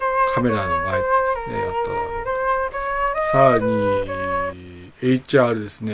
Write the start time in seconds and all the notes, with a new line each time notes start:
0.00 C5
0.47 C#5
0.91 C5
1.35 A#4
2.25 C5
2.72 C#5
3.14 D#5
3.59 B4
4.07 C#5